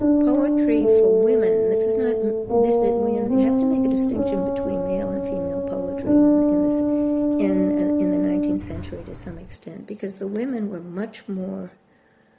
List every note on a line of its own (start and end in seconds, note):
0.00 0.81 D4
0.81 2.47 A3
2.49 3.29 A#3
3.29 4.12 C4
4.15 6.03 C#4
6.05 8.55 D4